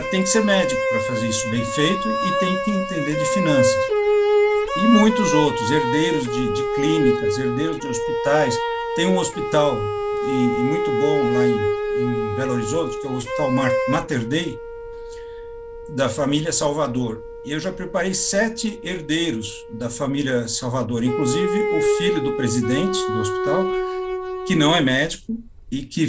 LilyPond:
\new Staff \with { instrumentName = "violin" } { \time 4/4 \tempo 4 = 77 c''2 cis''2 | c''4 gis'4 cis''8 b'8 ais'4 | gis'2 ais'2 | gis'1~ |
gis'4 c''4 ais'2~ | ais'1~ | ais'2. gis'4~ | gis'4 fis'2. | }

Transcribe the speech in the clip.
tem que ser médico para fazer isso bem feito e tem que entender de finanças. E muitos outros, herdeiros de, de clínicas, herdeiros de hospitais. Tem um hospital e, muito bom lá em, em Belo Horizonte, que é o Hospital Mater Dei, da família Salvador. E eu já preparei sete herdeiros da família Salvador, inclusive o filho do presidente do hospital, que não é médico e que